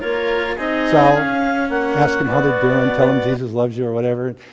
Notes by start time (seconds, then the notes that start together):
0.00 A#3 F4 A#4 C#5
0.55 C4 D#4 G#4 D#5
1.14 C#4 F5
1.69 A#3 F#4 F#5
2.26 B3 D5
2.81 B2